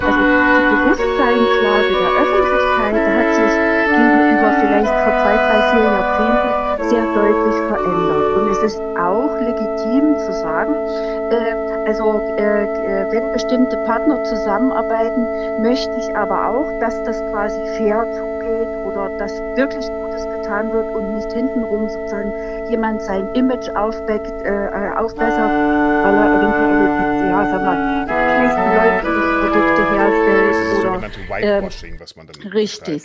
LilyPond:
<<
  \new Staff \with { instrumentName = "flute" } { \time 4/4 \tempo 4 = 62 b'4 cis''4 d''4 e''4 | fis''4 e''4 d''4 cis''4 | d''4 e''2.~ | e''1~ |
e''1~ | e''1~ | e''2 fis''2~ | fis''4 e''4 d''4 cis''4 | }
  \new Staff \with { instrumentName = "oboe" } { \time 4/4 fis'4 cis''4. b'8 a'4~ | a'4 b'2 a'4~ | a'1~ | a'1~ |
a'1~ | a'1~ | a'1~ | a'4 gis'8 a'8 b'8 gis'8 a'4 | }
  \new Staff \with { instrumentName = "clarinet" } { \time 4/4 d'4 fis'2 e'4 | d'8 cis'8 b2 e'4 | fis'4 cis'2.~ | cis'1~ |
cis'1~ | cis'1~ | cis'2 d'2~ | d'8 cis'8 b4 e'2 | }
  \new Staff \with { instrumentName = "bassoon" } { \time 4/4 b4 ais4 b4 cis'4 | d'4 gis2 a4 | d4 a2.~ | a1~ |
a1~ | a1~ | a2 d2~ | d4 e8 fis8 gis8 e8 a4 | }
>>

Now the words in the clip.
Also die Bewusstseinslage der Öffentlichkeit hat sich gegenüber vielleicht vor zwei, drei, vier Jahrzehnten sehr deutlich verändert. Mhm. Und es ist auch legitim zu sagen, äh, also äh, wenn bestimmte Partner zusammenarbeiten, möchte ich aber auch, dass das quasi fair zugeht oder dass wirklich Gutes getan wird und nicht hintenrum sozusagen jemand sein Image aufbeckt, äh, aufbessert weil er eventuell, ja, sag mal, schlecht beleumundete Produkte herstellt. Das ist das oder, sogenannte Whitewashing, ähm, was man dann Richtig.